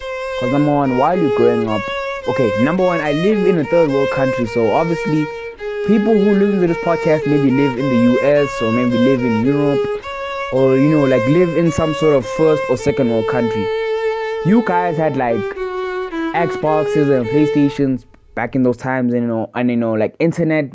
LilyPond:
\new Staff \with { instrumentName = "violin" } { \time 4/4 \tempo 4 = 108 c''4. ais'8 gis'4 cis''4 | c''4 cis''8 dis''8 gis'8 ais'8 c''4 | ais'2 gis'2 | ais'4 gis'8 ais'8 c''4 cis''4 |
c''8 ais'8 gis'4 cis''4 c''4~ | c''4 cis''4 c''4 a'4~ | a'2.~ a'8 g'8 | fis'4 e'8 fis'8 gis'4 a'4 | }